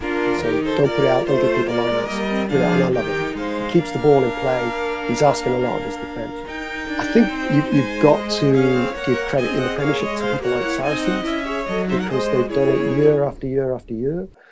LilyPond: <<
  \new Staff \with { instrumentName = "violin" } { \time 4/4 \tempo 4 = 144 ais'4. c''8 d''4 c''4 | d''4 dis''4 f''4 g''4 | f''1~ | f''2.~ f''8 g''8~ |
g''2~ g''8 gis''4 dis''8~ | dis''8 f''4 fis''4 gis''8 fis''8 f''8 | dis''8 f''8 fis''4 gis''8 fis''8 e''4 | dis''8 e''16 fis''16 dis''4 cis''2 | }
  \new Staff \with { instrumentName = "violin" } { \time 4/4 f'4 g'8 a'8 ais'4 c''4 | ais'2 gis'4 g'4 | c''4 ais'2.~ | ais'1~ |
ais'4. c''2~ c''8~ | c''8 cis''2 dis''4 cis''8~ | cis''8 c''8 cis''4 dis''4. cis''8~ | cis''8 c''16 ais'16 c''4 gis'2 | }
  \new Staff \with { instrumentName = "viola" } { \time 4/4 d'4 dis'4 f'2~ | f'4 ais8 c'8 d'4 dis'4~ | dis'4 d'2.~ | d'2.~ d'8 dis'8~ |
dis'2.~ dis'8 gis'8~ | gis'4. ais'4 gis'4.~ | gis'4 fis'8 e'8 dis'4 e'8 gis'8 | a'8 dis'8 gis'8 fis'8 e'2 | }
  \new Staff \with { instrumentName = "cello" } { \time 4/4 ais4 dis4 ais4 a4 | ais8 gis8 g4 f4 dis4 | gis4 ais2.~ | ais2.~ ais8 dis'8~ |
dis'8 d'4 c'4 gis4.~ | gis8 cis'8 c'8 ais4 c'4 ais8 | gis4 ais4 c'4 cis'4 | fis4 gis4 cis2 | }
>>